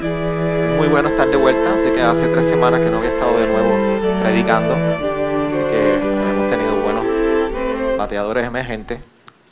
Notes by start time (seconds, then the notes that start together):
0.00 E3 E4 G#4 D5
1.02 A3 A4 C5
1.99 E3 G#4 B4
3.00 A3 A4 C5
3.51 G3
4.01 F#3 A3 D5
4.49 E3
4.99 D3 D4 G4
5.50 F#4 C5
6.00 G3 G4 B4
6.53 A3
7.00 C4 E4 A4
7.50 A3 C4 B4
7.76 C5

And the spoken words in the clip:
es muy bueno estar de vuelta, así que hace tres semanas que no había estado de nuevo predicando, así que habíamos tenido buenos bateadores emergentes,